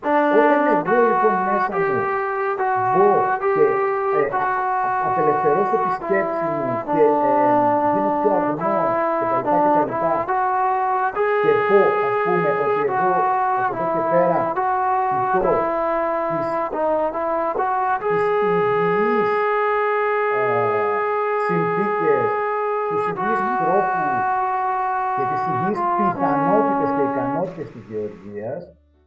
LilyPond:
\new Staff \with { instrumentName = "trombone" } { \time 4/4 \tempo 4 = 70 d'4 fis'4 g'4 fis'4 | g'4 fis'2 e'4 | d'2 e'4 d'8 e'8 | fis'4 gis'2 fis'4 |
e'4 fis'4 e'4. dis'8 | e'8 fis'8 gis'2.~ | gis'2. fis'4~ | fis'2 f'8 cis'4. | }